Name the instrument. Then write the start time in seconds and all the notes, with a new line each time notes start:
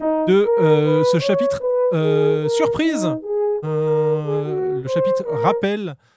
horn
0.00 D#4
0.44 A#4
0.84 B4
1.19 C#5
1.60 B4
2.01 G#4
2.40 A#4
2.82 D#4
3.22 G#4
3.63 A#4
4.24 G#4
4.43 F#4
4.85 C5
5.24 A#4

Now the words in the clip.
de euh, ce chapitre euh, surprise. Euh, le chapitre rappelle